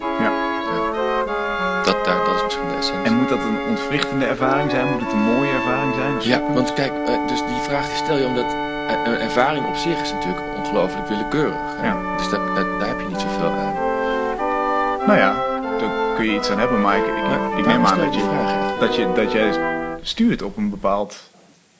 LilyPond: <<
  \new Staff \with { instrumentName = "oboe" } { \time 4/4 \tempo 4 = 96 cis''4. dis''8 f''4 dis''4 | f''2. fis''8 gis''8 | a''2 fis''2~ | fis''1~ |
fis''2. d''4~ | d''4 b'4 c''4 d''4 | e''4 f''4 e''8 d''8 c''4 | d''8 c''8 b'4.~ b'16 a'16 g'4 | }
  \new Staff \with { instrumentName = "flute" } { \time 4/4 gis'4 cis''8 c''8 cis''4 c''4 | cis''2. a'8 b'8 | cis''2 a'2~ | a'1~ |
a'1~ | a'4 g'4. fis'8 g'4~ | g'4 a'4 b'4 a'4~ | a'4 g'4 fis'4 e'4 | }
  \new Staff \with { instrumentName = "saxophone" } { \time 4/4 e'4. fis'8 gis'2~ | gis'2. fis'4 | e'2 d'2~ | d'1~ |
d'1~ | d'2 c'4 d'4 | c'2 b4 e'4 | d'2 b2 | }
  \new Staff \with { instrumentName = "bassoon" } { \time 4/4 cis'4 a4 gis8 fis8 gis4 | cis'2. d'4 | cis'4 a4 d'2 | d1~ |
d2. fis4~ | fis4 g4 a4 b4 | c'4 a4 gis4 a8 g8 | fis4 g4 dis4 e4 | }
>>